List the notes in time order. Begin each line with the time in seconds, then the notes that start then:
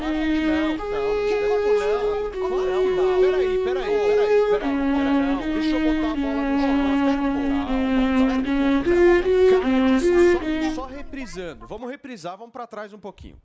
0.00 D#4
0.78 G#4
2.33 F#4
3.82 G#4
4.61 C#4
5.39 D#4
6.14 C#4
7.66 C4
8.44 C#4
8.85 F4
9.22 F#4
9.63 C4
10.01 F4
10.40 D#4